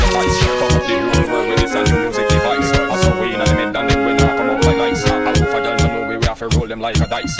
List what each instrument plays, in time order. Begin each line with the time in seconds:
0.00 bassoon F#3, clarinet F#4, violin A#4, trumpet A#5
0.43 bassoon B3, violin D#5, trumpet G#5
0.81 bassoon C#4, violin C#5
0.87 clarinet F4
1.08 violin B4
1.25 bassoon D#4, clarinet F#4, violin A#4, trumpet F#5
1.46 bassoon C#4, clarinet F4
1.68 bassoon C4, clarinet D#4, violin G#4
1.89 bassoon A#3, violin A#4
2.09 bassoon G#3, clarinet G#4, violin C5, trumpet G#5
2.49 bassoon C#4, violin C#5, trumpet F5
2.89 bassoon F#3, clarinet F#4, trumpet F#5
3.30 bassoon G#3, clarinet D#4, violin C5
3.73 bassoon C#3, clarinet C#4, violin G#4, trumpet F5
4.17 bassoon C#4
4.39 bassoon C4
4.55 bassoon A#3, violin A#4, trumpet F#5
4.96 bassoon C4, clarinet D#4, violin G#4
5.40 bassoon C#4, clarinet C#4, trumpet F5